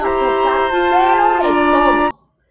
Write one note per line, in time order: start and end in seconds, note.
0.00 0.71 E4
0.00 0.70 G4
0.00 1.41 C5
0.00 0.72 A#5
0.70 2.11 F4
0.70 1.42 F4
0.70 1.42 A5
1.41 2.11 D4
1.41 2.11 D5
1.41 2.11 A#5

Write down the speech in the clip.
azúcar, cero de todo.